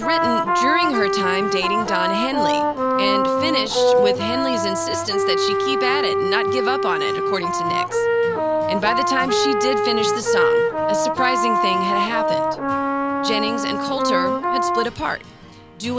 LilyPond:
\new Staff \with { instrumentName = "trombone" } { \time 4/4 \tempo 4 = 129 e'4 f'4 g'4. f'8 | e'4 d'4 c'2 | b4 e'2 g'4~ | g'1 |
f'4 ais'4 dis'4 f'4 | gis'2 ais'4 dis'4 | f'2 dis'4 cis'4~ | cis'2 c'4 f'4 | }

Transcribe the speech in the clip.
written during her time dating Don Henley and finished with Henley's insistence that she keep at it and not give up on it, according to Nicks. And by the time she did finish the song, a surprising thing had happened. Jennings and Colter had split apart, due